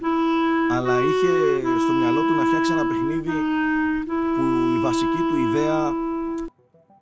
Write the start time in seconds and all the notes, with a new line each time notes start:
0.00 E4
0.81 F#4
1.61 E4
3.23 D#4
4.06 E4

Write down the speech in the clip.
Αλλά είχε στο μυαλό του να φτιάξει ένα παιχνίδι που η βασική του ιδέα